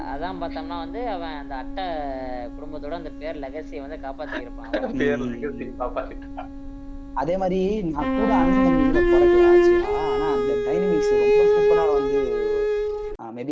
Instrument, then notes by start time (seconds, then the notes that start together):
viola
0.00 C#4
8.00 C4
8.94 F4
9.83 G#4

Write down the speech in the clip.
அதான் பார்த்தோம்னா வந்து அவன் அந்த அட்டை குடும்பத்தோட அந்த பேர் லெகசியை வந்து காப்பாத்தி இருப்பான் அவ்வளவுதான் பேர் லெகசி அதே மாதிரி நான் கூட அண்ணன் தம்பி கூட பிறக்கல ஆக்சுவலா ஆனா அந்த டைனமிக்ஸ் ரொம்ப சூப்பரா வந்து மேபி